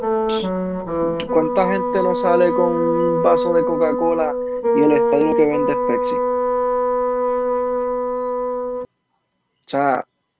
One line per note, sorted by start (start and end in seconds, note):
0.00 0.41 A3
0.41 0.83 F#3
0.85 1.26 E3
1.26 4.62 B3
4.62 5.46 A#3
5.50 8.85 B3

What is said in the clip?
¿Cuánta gente no sale con un vaso de Coca-Cola y el estadio que vende es Pepsi? O sea,